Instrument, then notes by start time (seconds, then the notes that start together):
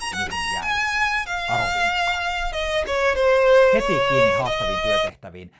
violin
0.00 A#5
0.12 F#5
0.30 A#5
0.62 G#5
1.26 F5
2.52 D#5
2.86 C#5
3.15 C5
3.78 C#5
4.45 D#5